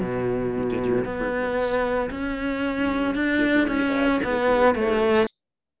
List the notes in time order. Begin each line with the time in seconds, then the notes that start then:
0.00 B2
1.04 B3
2.10 C#4
3.14 D4
3.67 C#4
4.24 B3
4.74 A3